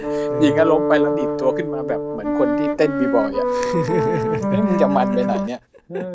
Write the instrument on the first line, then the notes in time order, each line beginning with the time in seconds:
bassoon
0.00 D3
2.22 D4
2.77 C#4
3.31 B3
3.85 A3
4.39 G3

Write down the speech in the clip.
ยิงแล้วล้มไปแล้วดีดตัวขึ้นมาแบบเหมือนคนที่เต้นบีบอยอะเฮ้ยมึงจะมันไปไหนเนี่ยเอ